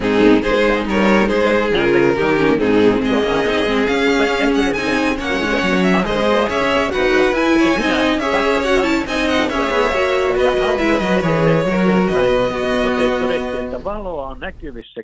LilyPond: <<
  \new Staff \with { instrumentName = "violin" } { \time 4/4 \tempo 4 = 139 gis'4 c''4 cis''4 c''4 | ais'2 gis'4 dis''4~ | dis''4 f''4. fis''8 gis''4 | fis''4. e''8 dis''4 e''4 |
fis''4 gis''2 e''4 | fis''8 a''8 gis''8 fis''8 e''2 | dis''4 e''8 dis''8 cis''2 | dis''1 | }
  \new Staff \with { instrumentName = "violin" } { \time 4/4 dis'4 gis'4 ais'4 gis'4~ | gis'4 g'4 dis'4 gis'4~ | gis'1 | cis''2 c''4 cis''4 |
b'4. cis''8 dis''4 cis''4~ | cis''4 dis''4 cis''2 | b'2. ais'4 | b'4 fis'2. | }
  \new Staff \with { instrumentName = "viola" } { \time 4/4 c'4 dis'2. | f'4 dis'8 cis'8 c'4. cis'8 | dis'8 c'8 cis'2 dis'4 | cis'2 gis'2 |
fis'4 e'4 dis'4 gis'4 | fis'8 e'8 dis'4 gis'4 fis'4~ | fis'4 e'8 fis'8 gis'4 fis'4~ | fis'4 b2. | }
  \new Staff \with { instrumentName = "cello" } { \time 4/4 gis,4 gis4 g4 gis4 | cis4 dis4 gis,4 gis8 ais8 | c'8 gis8 cis'2 c'4 | ais8 gis8 fis4 gis4 cis'4 |
dis'4 e'4 c'4 cis'4~ | cis'4 c'4 cis'8 b8 ais4 | b8 ais8 gis8 fis8 e4 fis4 | b,4 b2. | }
>>